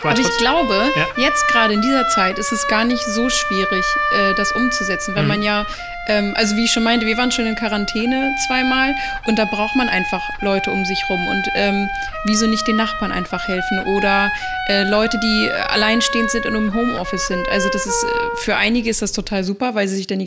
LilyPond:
\new Staff \with { instrumentName = "oboe" } { \time 4/4 \tempo 4 = 104 ais'4 c''4 d''4 e''4 | cis''4 d''2.~ | d''4 dis''4 f''2~ | f''2 g''2 |
gis''2 g''2~ | g''4 dis''2 f''8 fis''8 | gis''4 fis''4 f''4 cis''4~ | cis''4 dis''8 cis''8 c''4 ais'4 | }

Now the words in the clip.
Aber, Aber ich glaube, ja. jetzt gerade in dieser Zeit ist es gar nicht so schwierig, äh, das umzusetzen, weil mhm. man ja, ähm, also wie ich schon meinte, wir waren schon in Quarantäne zweimal und da braucht man einfach Leute um sich rum und ähm, wieso nicht den Nachbarn einfach helfen oder äh, Leute, die alleinstehend sind und im Homeoffice sind. Also das ist äh, für einige ist das total super, weil sie sich dann die